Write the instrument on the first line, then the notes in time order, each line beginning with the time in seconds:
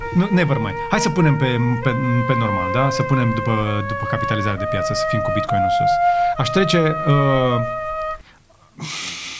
flute
0.00 A#4
1.81 C5
3.64 C#5
4.56 D#5
5.47 F5
6.34 D#5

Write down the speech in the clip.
Nu, never mind. Hai să punem pe, pe, pe normal, da? Să punem după, după capitalizarea de piață, să fim cu Bitcoin-ul sus. Aș trece... Uh,